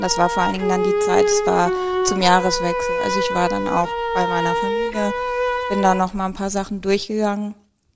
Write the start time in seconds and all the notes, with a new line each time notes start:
0.00 A#4
0.59 G#4
1.64 F#4
2.21 B4
3.83 A#4
4.93 B4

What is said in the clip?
Das war vor allen Dingen dann die Zeit, es war zum Jahreswechsel. Also ich war dann auch bei meiner Familie bin da noch mal ein paar Sachen durchgegangen,